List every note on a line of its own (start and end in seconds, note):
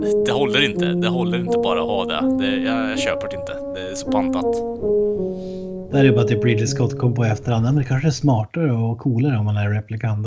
0.00 0.74 G#3
0.74 1.46 F3
1.46 2.19 A#3
2.19 2.93 C4
2.94 4.05 C#4
4.06 4.41 C4
4.41 4.78 A#3
4.81 5.15 G#3
5.15 5.90 F#3
5.91 6.65 G#3
6.65 7.39 C#3